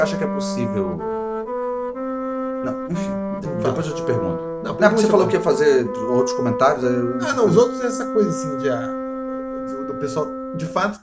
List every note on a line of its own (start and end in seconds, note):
0.00 0.97 G3
0.97 1.44 A3
1.44 1.93 B3
1.93 2.89 C4
2.93 3.41 G3
3.43 3.88 F3
3.88 4.84 E3
4.86 5.82 A3
5.82 6.78 B3
6.78 10.90 C4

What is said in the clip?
acha que é possível. Não, enfim, Não depois eu te pergunto. Não, Não, porque você falou que ia fazer outros comentários. eu- Ah, não, os outros é essa coisa assim de, ah, do, do pessoal. De fato,